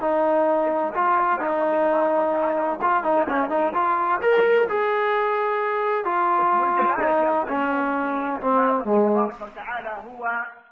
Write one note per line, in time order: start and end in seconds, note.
0.00 0.93 D#4
0.94 1.40 F4
1.40 2.79 D#4
2.81 3.03 F4
3.03 3.27 D#4
3.28 3.49 C#4
3.49 3.72 D#4
3.73 4.20 F4
4.21 4.68 A#4
4.68 6.04 G#4
6.04 6.97 F4
7.00 7.46 D#4
7.47 8.40 C#4
8.40 8.84 C4
8.84 9.30 G#3